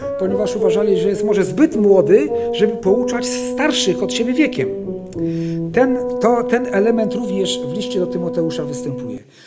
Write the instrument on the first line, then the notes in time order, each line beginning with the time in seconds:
tuba
0.00 C#4
0.29 B3
0.57 A3
1.13 G#3
1.41 F#3
1.72 G#3
2.27 A#3
2.85 B3
4.56 G3
4.85 F#3
5.15 E3
5.74 B3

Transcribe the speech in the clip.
ponieważ uważali, że jest może zbyt młody, żeby pouczać starszych od siebie wiekiem. Ten, to, ten element również w liście do Tymoteusza występuje.